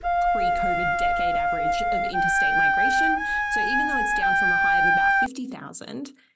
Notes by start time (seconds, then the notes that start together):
0.02 F5
2.12 G5
3.16 G#5
4.21 G5